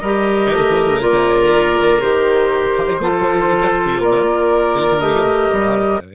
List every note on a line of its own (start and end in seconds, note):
0.00 0.51 G3
0.00 1.00 G4
0.00 3.01 A#4
0.00 1.00 D#5
0.52 1.02 A3
1.00 2.01 A#3
1.00 2.00 F4
1.00 2.01 D5
2.00 3.00 D#3
2.00 3.00 G4
2.00 4.01 C5
3.00 3.99 F3
3.00 5.00 F4
3.00 4.01 A4
3.99 4.99 A#3
3.99 6.00 A#4
3.99 5.00 D5
5.00 5.50 A3
5.00 6.00 G4
5.00 6.00 D#5
5.51 6.00 G3